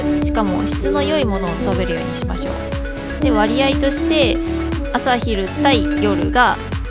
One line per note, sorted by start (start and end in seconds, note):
0.00 0.79 D4
0.81 1.58 G3
1.58 2.37 B3
2.38 3.17 C#4
3.19 3.97 D4
3.97 4.76 E4
4.76 5.55 C#4
5.55 6.34 D4